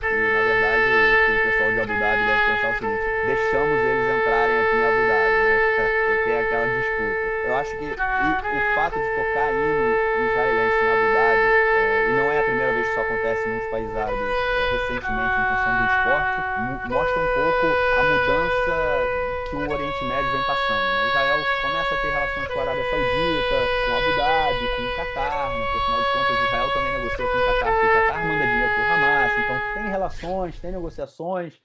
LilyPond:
\new Staff \with { instrumentName = "oboe" } { \time 4/4 \tempo 4 = 64 a'2 gis'4 a'4~ | a'1~ | a'8 fis'8 gis'8 a'2~ a'8~ | a'2. b'4 |
fis'2 b'2~ | b'4 cis''2. | b'2. cis''4~ | cis''4 b'8 a'8 gis'2 | }